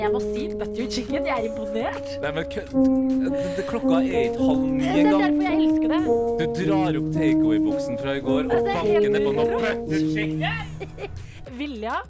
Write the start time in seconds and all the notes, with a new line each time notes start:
0.00 G#3
1.08 C#4
2.73 C4
3.28 C#4
3.82 C4
4.13 A#3
4.37 C4
4.92 D4
5.48 D#4
6.05 A#3
6.60 D#3
7.14 D#4
7.67 C#4
8.25 C4
8.48 A#3
8.81 G#3
9.35 A#3
9.86 D#3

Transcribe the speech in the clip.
jeg må si butter chicken. Jeg er imponert. Nei, men Klokka er ikke halv ni engang. Det er derfor jeg elsker det. Du drar opp takeaway-boksen fra i går og er banker nedpå ned på noe butter chicken. Vilja,